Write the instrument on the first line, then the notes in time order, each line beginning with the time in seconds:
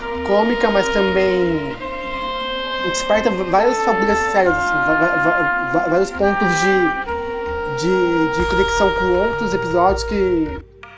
oboe
0.00 A#4
1.79 C5
3.57 A4
4.44 F4
6.21 G4
7.05 A#4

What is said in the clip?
cômica, mas também desperta várias figuras sérias, assim, vários pontos de, de, de conexão com outros episódios que,